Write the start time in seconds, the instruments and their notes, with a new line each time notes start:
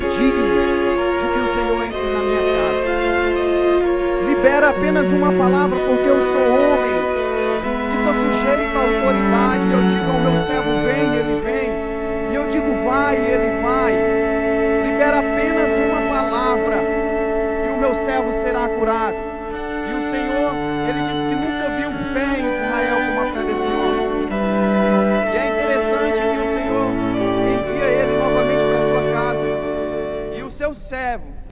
0.00 cello C#4, viola F4, violin G#4 C#5
0.95 cello A#3, violin A#4
1.89 cello A3, viola F#4, violin C5 D#5
2.84 viola F4, violin F5
3.35 violin D#5
3.81 cello A#3, violin A#4 C#5
4.74 cello F#3, viola F#4
5.69 violin B4 D#5
5.75 cello B3
7.13 cello A3
7.62 cello G#3, viola B3, violin E5
8.55 cello A3, viola C#4, violin A4
9.03 cello G3
9.50 cello F#3, violin F#5
10.01 cello E3
10.46 cello D3, viola D4
11.43 cello A3, viola C#4, violin E5
19.51 cello D4, viola D4, violin F#5
20.47 cello D3
21.45 cello D4
21.91 cello C#4
22.36 cello B3, violin B4 G5
23.32 cello A3, violin F#4 F#5
24.29 cello G3, violin B4 E5
25.21 cello A3, violin A4
26.20 viola C#4
26.67 cello A2
27.12 violin G4 D5
27.61 cello D3, viola A3, violin F#4